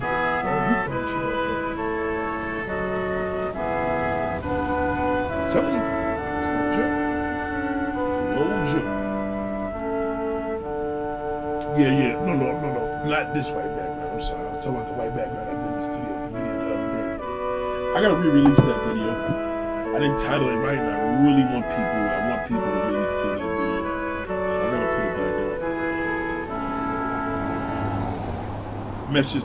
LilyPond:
<<
  \new Staff \with { instrumentName = "flute" } { \time 4/4 \tempo 4 = 68 e''4 b'4 cis''4 dis''4 | e''4 fis''4 e''4 fis''4~ | fis''2 e''2 | fis''1~ |
fis''2~ fis''8 e''4 d''8~ | d''4. e''4 cis''4 fis''8~ | fis''8 e''4 d''4 cis''4 d''8 | e''8 b'4 a'2~ a'8 | }
  \new Staff \with { instrumentName = "oboe" } { \time 4/4 gis'8 a'8 b'4 a'2 | gis'4 b'4. a'4.~ | a'4 b'2 a'4~ | a'1~ |
a'2.~ a'8 b'8~ | b'2~ b'8 a'4.~ | a'8 gis'4 a'8 b'8 cis''8 b'8 a'8~ | a'4 gis'4 e'2 | }
  \new Staff \with { instrumentName = "clarinet" } { \time 4/4 b4 e'2 fis'4 | b4 d'4 e'4 d'4~ | d'2. cis'4 | d'1~ |
d'2~ d'8 e'4 fis'8~ | fis'4. e'2 d'8 | cis'8 b4 fis'4 e'4 fis'8~ | fis'4 e'4 cis'2 | }
  \new Staff \with { instrumentName = "bassoon" } { \time 4/4 e8 fis8 gis4 a4 fis4 | e4 b4 cis'4 d'4~ | d'8 cis'8 b8 a8 g4 a4 | d1~ |
d4. d'4 cis'4 b8~ | b4 a8 gis4 a4 d8~ | d8 e4 fis8 gis8 a8 gis8 fis8 | e8 d8 e4 a,2 | }
>>